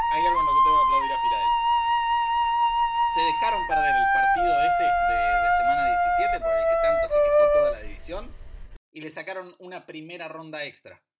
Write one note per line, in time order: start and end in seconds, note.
0.00 0.34 A#5
0.34 1.00 C6
1.00 3.69 A#5
3.69 4.36 G5
4.36 6.38 F5
6.40 7.08 E5
7.09 7.76 D5